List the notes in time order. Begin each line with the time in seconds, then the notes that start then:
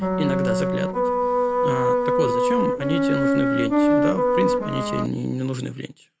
0.00 F#3
0.92 B3
2.77 C#4
3.69 D4
4.15 B3
4.59 G#3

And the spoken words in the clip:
Иногда заглядывать. Так вот, зачем они тебе нужны в ленте? Да, в принципе, они тебе не нужны в ленте.